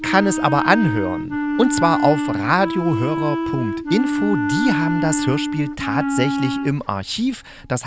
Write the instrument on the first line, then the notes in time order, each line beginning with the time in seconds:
clarinet
0.00 D#4
1.27 D4
2.57 E4
3.83 D4
5.79 C#4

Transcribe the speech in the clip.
kann es aber anhören. Und zwar auf radiohörer.info. Die haben das Hörspiel tatsächlich im Archiv. Das